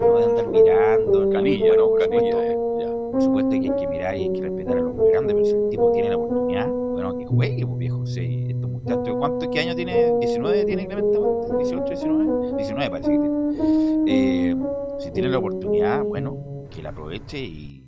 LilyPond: \new Staff \with { instrumentName = "tuba" } { \time 4/4 \tempo 4 = 115 ais4 a4 g4 a4 | ais2 c'4 cis'4 | fis4 b8 a8 gis4 ais4 | b2 b,2~ |
b,4 b2 ais4 | gis8 fis8 gis8 ais8 b8 cis'8 dis'8 b8 | cis'4 d'4 dis'4 c'4 | cis'4 fis4 gis4 cis4 | }